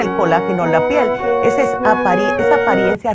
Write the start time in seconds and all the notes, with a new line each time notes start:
0.00 F#3 C#4 A#4 F#5
0.60 B3 D#4 B4
0.91 E4
1.18 A#3 F#4 C#5
1.78 B3 B4 G#5
2.07 G#4 C#5
2.37 A#3 A#4 F#5
2.67 C4 D#5
2.82 B3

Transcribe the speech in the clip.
el colágeno a la piel es esa, apariencia